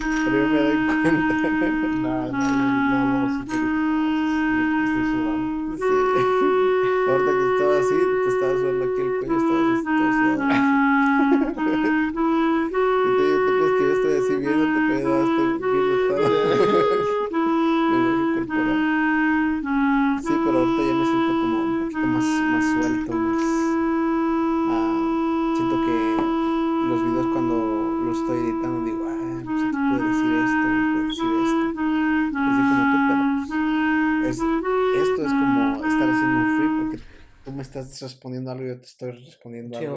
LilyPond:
\new Staff \with { instrumentName = "clarinet" } { \time 4/4 \tempo 4 = 52 dis'2 cis'4 dis'4~ | dis'4 fis'2. | e'8 dis'8 cis'4 dis'8 e'8 fis'4~ | fis'8 dis'8 e'8 fis'8 gis'4 e'4 |
dis'4 cis'8 e'4. dis'4 | e'1~ | e'4. dis'16 cis'16 dis'4 e'8 dis'8 | cis'4 dis'8. e'16 fis'8 cis'8 dis'4 | }